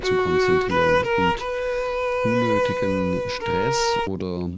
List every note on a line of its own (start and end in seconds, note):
0.02 0.69 F#4
0.69 1.03 B4
1.03 1.37 A#4
1.39 3.39 B4
3.39 4.07 A#4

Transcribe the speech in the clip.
zu konzentrieren und unnötigen Stress oder